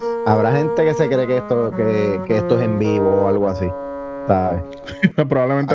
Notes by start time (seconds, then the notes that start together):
0.00 A#3
1.13 G#3
1.70 F#3
2.27 F3
2.81 D#3
3.39 C#3